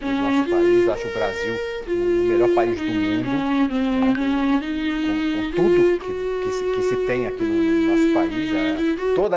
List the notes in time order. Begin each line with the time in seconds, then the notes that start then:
0.01 C#4
0.46 F4
0.94 A#4
1.87 F4
2.77 D#4
3.24 C#4
3.69 C4
4.15 C#4
4.61 D#4
5.52 F4
6.01 F#4
7.39 E4
8.30 D#4
8.77 E4
8.97 F#4